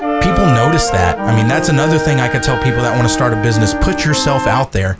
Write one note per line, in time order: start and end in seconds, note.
0.00 0.28 D4
0.00 0.60 A4
0.00 0.86 D5
0.00 1.16 F5
0.28 0.57 C4
0.59 0.88 A#3
0.59 1.17 A#4
0.86 1.16 A3
0.86 1.15 C5
1.15 1.46 G3
1.15 4.65 D#4
1.15 4.06 A#4
1.15 4.07 G5
1.46 1.73 F3
1.73 2.89 D#3
2.92 3.50 D#4
3.50 4.08 D4
4.07 4.65 C4
4.07 4.65 C5
4.07 4.65 A5